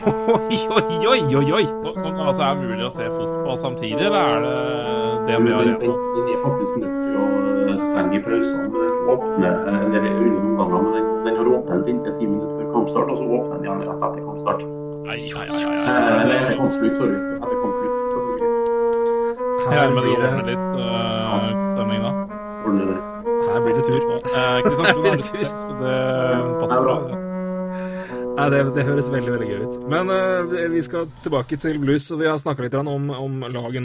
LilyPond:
\new Staff \with { instrumentName = "bassoon" } { \time 4/4 \tempo 4 = 62 a2 fis4 e4 | d4 a4 b4 cis'4 | d'8 cis'8 b8 a8 g4 a4 | d1 |
d'4 cis'4 b4 ais4 | b4 fis4 g4 gis4 | ais4 b4 gis4 e4 | fis4 b,2. | }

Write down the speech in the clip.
Oi, oi, oi, oi, Som det altså er mulig å se fotball samtidig, eller er det det DNB har den, den er faktisk nødt til å stenge i pausene, men den åpner eller under omgangene. Men den, den har åpent inntil ti minutter før kampstart, og så åpner den igjen rett etter kampstart. Ai, ai, ai, ai, Eh. Eller etter kampslutt, sorry. Etter kampslutt, selvfølgelig. Her blir det litt uh, stemning da. Ordner det. Her blir det tur. Eh, Kristiansund er litt så det passer bra. bra. Nei, det, det høres veldig veldig gøy ut. Men uh, vi skal tilbake til blues, og vi har snakka litt om, om laget